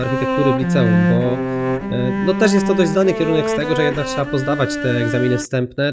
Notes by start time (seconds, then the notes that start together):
0.02 C4
0.60 F3
1.23 C3
1.80 G3
3.02 A3
3.61 B3
3.97 C4
4.23 D4